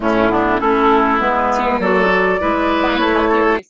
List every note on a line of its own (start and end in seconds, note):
0.00 0.58 A2
0.00 0.29 A3
0.00 0.31 C#4
0.00 0.59 E4
0.29 0.59 B3
0.29 0.60 D4
0.59 1.20 A3
0.59 1.19 C#4
0.59 1.80 E4
0.59 1.19 A4
1.19 1.79 G#3
1.19 1.79 B3
1.19 1.80 B4
1.79 2.39 F#3
1.79 2.39 F#4
1.79 2.40 A4
1.79 2.97 D5
2.39 2.99 G#3
2.39 3.59 E4
2.39 3.29 B4
2.97 3.59 A3
2.97 3.57 C#5
3.29 3.59 A4